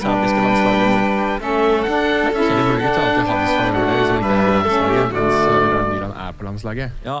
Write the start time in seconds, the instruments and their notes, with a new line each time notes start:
0.00 cello G3, saxophone D4, violin B4, oboe G5
1.39 cello A3, saxophone C#4, violin A4, oboe E5
1.82 saxophone D4, cello D4, oboe F#5
2.32 cello C#4, saxophone E4, oboe E5
2.78 saxophone D4, cello D4, oboe F#5
3.25 cello B3, violin B4, oboe G5
3.72 cello A3, violin F#4, oboe F#5
4.21 cello G3, violin B4, oboe E5
4.62 cello A3, saxophone C#4, violin A4
4.86 violin G4
5.10 cello D3, saxophone A3, violin F#4, oboe D5